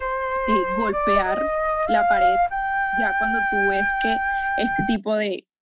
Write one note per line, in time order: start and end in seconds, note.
0.00 0.92 C5
0.92 1.23 D5
1.25 1.86 D#5
1.86 2.48 F5
2.50 4.96 G5